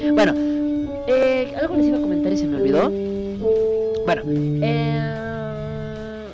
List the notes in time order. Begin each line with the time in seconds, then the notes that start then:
0.00 D4
0.85 C#4
1.72 D4
2.54 G3
3.40 A3
4.23 D3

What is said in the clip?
Bueno, eh, algo les iba a comentar y se me olvidó. Bueno, eh...